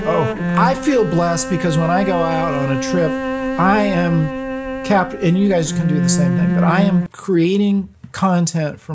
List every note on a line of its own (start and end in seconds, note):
0.00 0.35 A3
0.38 0.71 F3
0.71 5.65 C4
5.67 7.06 F3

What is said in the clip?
Oh, I feel blessed because when I go out on a trip, I am cap and you guys can do the same thing but i am creating content for